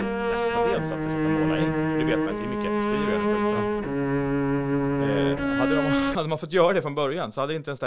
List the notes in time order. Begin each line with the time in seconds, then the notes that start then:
0.00 A#3
0.76 D#3
2.29 G#3
3.85 C#3
5.38 C#4